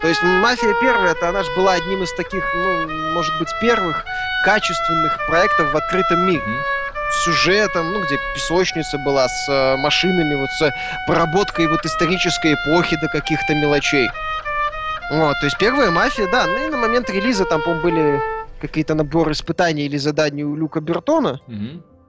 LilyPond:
\new Staff \with { instrumentName = "oboe" } { \time 4/4 \tempo 4 = 104 gis'4 ais'4 b'2 | cis''4 dis''4 e''4 fis''4 | e''4 d''4 e''4 cis''4 | d''4 cis''2 fis''4~ |
fis''1 | d''8 dis''8 f''2 g''4 | f''8 dis''8 d''8 dis''8 f''4 d''4 | c''4 d''8 c''8 ais'4 a'4 | }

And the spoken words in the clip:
То есть «Мафия» первая, это она же была одним из таких, ну, может быть, первых качественных проектов в открытом мире. Mm-hmm сюжетом, ну, где песочница была с э, машинами, вот с проработкой вот исторической эпохи до каких-то мелочей. Вот, то есть первая мафия, да, ну и на момент релиза там, по были какие-то наборы испытаний или заданий у Люка Бертона, mm